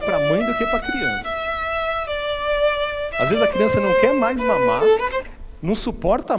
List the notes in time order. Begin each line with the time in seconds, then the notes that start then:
0.00 D5
0.40 E5
0.81 F#5
1.24 E5
2.07 D5
3.12 E5
3.33 D5
3.52 C5
4.38 B4
4.80 A4
4.99 B4
5.12 C5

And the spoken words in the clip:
para a mãe do que para a criança. Às vezes a criança não quer mais mamar, não suporta